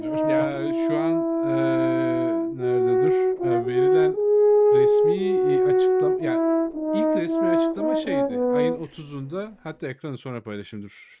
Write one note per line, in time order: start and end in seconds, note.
0.00 0.52 D#4
0.53 2.58 E4
2.58 3.36 F#4
3.39 3.62 F4
3.62 4.13 F#4
4.13 5.16 G#4
5.16 6.19 F#4
6.19 6.70 E4
6.74 7.23 D#4
7.23 7.75 E4
7.77 8.03 D#4
8.05 8.28 C#4
8.28 8.80 B3